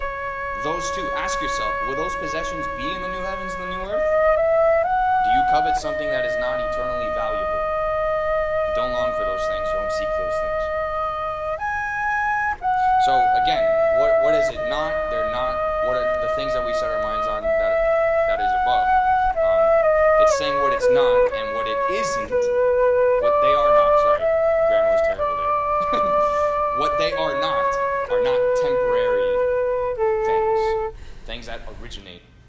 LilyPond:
\new Staff \with { instrumentName = "flute" } { \time 4/4 \tempo 4 = 62 cis''1 | dis''8 e''8 fis''4 dis''2~ | dis''1 | gis''4 fis''4 e''4 dis''4~ |
dis''2 e''4 fis''4 | e''8 dis''8 cis''8 b'8 cis''4 b'4 | d''4 e''4 d''2 | cis''4 b'2 a'4 | }